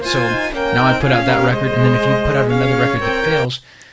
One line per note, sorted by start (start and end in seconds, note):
0.00 0.52 F4
0.00 0.29 F4
0.00 0.49 C5
0.00 0.53 G#5
0.29 0.51 D#4
0.51 0.76 A#3
0.51 0.76 C#4
0.51 0.99 A#4
0.51 1.03 G5
0.77 1.04 C4
0.77 1.01 D#4
0.99 1.51 C#4
0.99 1.25 F4
0.99 1.24 G#4
1.05 1.51 F5
1.26 1.51 G4
1.26 1.50 A#4
1.50 2.49 G#3
1.50 2.99 G#4
1.50 2.47 C5
1.50 2.49 D#5
2.47 2.98 C#4
2.47 3.45 C#5
2.47 2.98 F5
2.99 3.24 C4
2.99 3.45 A#4
2.99 3.45 G5
3.26 3.45 A#3